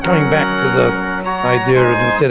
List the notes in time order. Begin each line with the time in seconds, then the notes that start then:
0.00 F#3 C#4 A#4 F#5
1.24 F#4 C#5 A#5
1.74 G#3 D#4 C5 G#5